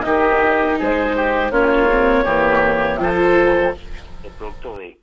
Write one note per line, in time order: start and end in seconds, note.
0.00 0.79 D#3
0.00 1.52 D#4
0.00 0.78 G4
0.00 0.74 D#5
0.78 1.50 G#3
0.78 1.15 G#4
0.78 1.51 C5
1.15 1.51 G4
1.50 2.25 A#3
1.50 1.89 C#4
1.50 2.24 F4
1.50 2.99 C#5
1.90 2.25 C4
2.24 2.99 E3
2.24 2.99 A#3
2.24 2.98 G4
2.99 3.73 F3
2.99 3.73 F4
2.99 3.77 A4
2.99 3.73 C5